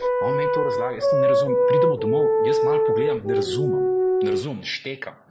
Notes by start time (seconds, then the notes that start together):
0.00 B4
0.99 C#5
1.46 B4
1.97 A4
3.24 G4
3.45 F#4